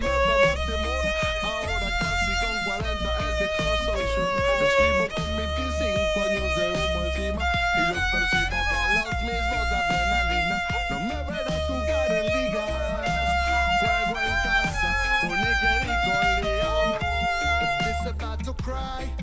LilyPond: \new Staff \with { instrumentName = "violin" } { \time 4/4 \tempo 4 = 106 cis''4 dis''2 f''4~ | f''4 dis''2 cis''4~ | cis''4 dis''2.~ | dis''4 f''4 fis''4 gis''4 |
f''1 | dis''2. f''4~ | f''4 g''4 gis''4 g''4 | f''4 dis''4 f''2 | }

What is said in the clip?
me daba temor. Ahora casi con 40, el viejo soy yo. Escribo con 25 años de humo encima. Y los percibo con los mismos de adrenalina. No me verás jugar en ligas. Juego en casa con Iker y con Liam. But this about to cry,